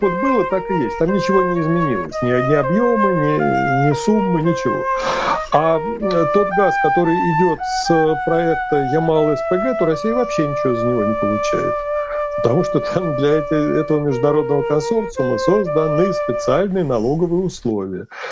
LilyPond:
\new Staff \with { instrumentName = "flute" } { \time 4/4 \tempo 4 = 115 c''4 ais'4 c''4 cis''4 | dis''4 c''4. f''4 ais'8~ | ais'8 c''4. cis''16 dis''16 cis''8 ais'8 d''8~ | d''8 g''4 a''4 fis''8 g''8 fis''8~ |
fis''4. e''4. d''4~ | d''1~ | d''2. ais'4~ | ais'4 c''4 d''2 | }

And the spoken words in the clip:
вот было, так и есть. Там ничего не изменилось. Ни, ни объемы, ни, ни суммы, ничего. А тот газ, который идет с проекта Ямал-СПГ, то Россия вообще ничего за него не получает. Потому что там для этого международного консорциума созданы специальные налоговые условия.